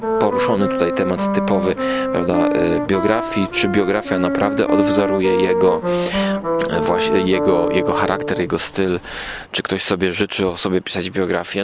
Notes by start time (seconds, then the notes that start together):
0.00 A3
0.28 B3
0.57 C4
1.16 G3
1.75 C4
2.30 D4
2.92 E4
3.50 F4
4.04 C#4
4.65 D4
5.21 A#3
5.81 F3
6.11 G3
6.42 E3
6.69 A3
7.30 D3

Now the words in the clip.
poruszony tutaj temat typowy prawda, y, biografii, czy biografia naprawdę odwzoruje jego właśnie jego, jego charakter, jego styl, czy ktoś sobie życzy o sobie pisać biografię.